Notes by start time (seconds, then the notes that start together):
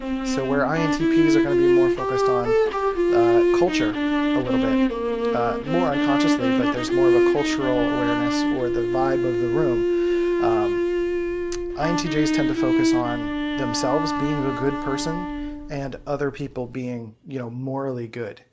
0.00 C4
0.76 D4
0.99 E4
1.47 F4
1.98 G4
2.45 A4
2.72 G4
2.95 F4
3.67 D#4
3.94 D4
4.46 C4
4.89 A#3
5.66 C4
5.92 D4
6.39 C4
6.62 D4
6.76 D#4
6.88 F4
7.36 D#4
7.60 D4
8.59 F4
11.80 D4
12.04 D#4
12.55 E4
13.03 D4